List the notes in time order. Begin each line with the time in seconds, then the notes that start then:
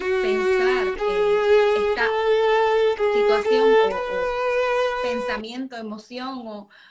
0.00 F#4
0.98 G#4
1.98 A4
2.97 G#4
3.45 A4
3.90 B4